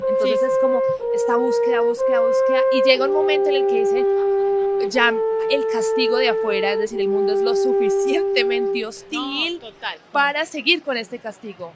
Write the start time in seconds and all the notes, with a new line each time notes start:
0.00 C5
0.99 A#4
1.97 C5
2.94 G4
4.93 A4
6.90 G4